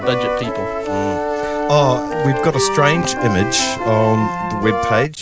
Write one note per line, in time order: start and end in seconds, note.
0.00 0.44 B3
0.00 0.43 F#4
0.00 0.42 B4
0.00 0.42 D5
0.42 0.84 C#4
0.42 0.84 E4
0.42 2.10 A4
0.42 0.84 E5
0.84 2.52 D4
0.84 2.09 D4
0.84 2.09 F#5
2.09 2.30 A#3
2.09 2.31 A#4
2.09 2.51 G5
2.30 2.51 A3
2.30 2.52 C5
2.51 2.93 G3
2.51 3.16 G4
2.51 2.94 D5
2.51 2.94 A#5
2.93 3.14 C4
2.93 4.62 C5
2.93 3.78 G5
3.16 3.36 D4
3.16 3.37 F4
3.36 3.56 E4
3.36 3.58 G4
3.56 3.77 C4
3.56 3.78 E4
3.78 5.04 F4
3.78 4.19 F4
3.78 4.62 A5
4.19 4.60 F3
4.62 5.04 A#3
4.62 5.04 D5
4.62 5.06 F5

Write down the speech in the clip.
budget people. Oh, we've got a strange image on the web page.